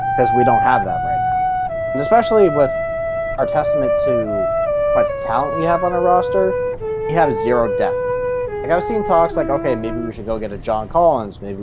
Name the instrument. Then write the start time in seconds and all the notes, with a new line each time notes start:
flute
0.00 G5
0.85 F#5
1.68 E5
3.39 D5
4.24 E5
4.66 D5
5.08 C#5
5.90 B4
6.79 A4
7.62 B4
8.47 G#4
9.31 E4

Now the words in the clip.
because we don't have that right now, and especially with our testament to how much talent we have on our roster, we have zero depth. Like I've seen talks like, okay, maybe we should go get a John Collins, maybe